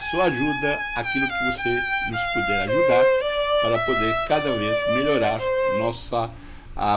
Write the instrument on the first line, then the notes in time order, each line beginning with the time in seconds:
violin
0.00 G#5
1.03 G5
1.29 F5
1.57 G5
2.13 F5
2.67 C5
3.20 D5
3.74 E5
4.29 D5
5.38 C5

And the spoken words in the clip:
sua ajuda, aquilo que você nos puder ajudar para poder cada vez melhorar nossa a